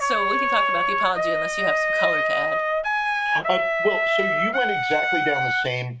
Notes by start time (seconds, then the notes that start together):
0.00 C#5
1.14 D#5
2.83 G#5
3.43 E5
4.53 F#5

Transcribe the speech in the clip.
so we can talk about the apology unless you have some color to add. Uh, well, so you went exactly down the same